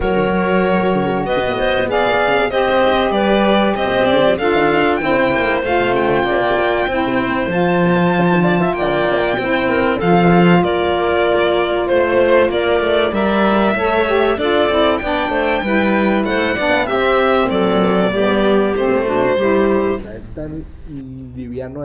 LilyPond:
<<
  \new Staff \with { instrumentName = "violin" } { \time 4/4 \tempo 4 = 96 cis''2 dis''4 f''4 | dis''4 d''4 dis''8 d''8 f''4 | g''4 f''8 g''2~ g''8 | a''2 g''2 |
f''4 d''2 c''4 | d''4 e''2 d''4 | g''2 fis''4 e''4 | d''2 c''2 | }
  \new Staff \with { instrumentName = "clarinet" } { \time 4/4 ais'2 b'8 c''8 d''4 | c''4 b'4 c''4 a'4 | c''2 d''4 c''4~ | c''4. d''16 e''16 d''4 c''8 ais'8 |
a'4 ais'2 c''4 | ais'4 d''4 cis''4 a'4 | d''8 c''8 b'4 c''8 d''8 g'4 | a'4 g'4. fis'8 g'4 | }
  \new Staff \with { instrumentName = "saxophone" } { \time 4/4 fis'2. gis'4 | g'2. f'4 | e'4 f'2 e'4 | f'2. e'4 |
f'1~ | f'4 ais'4 a'8 g'8 f'8 e'8 | d'4 e'4. d'8 c'4~ | c'4 b4 c'8 d'8 e'4 | }
  \new Staff \with { instrumentName = "cello" } { \time 4/4 fis2 b2 | c'4 g4 c'4 d'4 | c'8 ais8 a4 ais4 c'4 | f2 ais4 c'4 |
f4 ais2 a4 | ais8 a8 g4 a4 d'8 c'8 | b8 a8 g4 a8 b8 c'4 | fis4 g4 a4 g4 | }
>>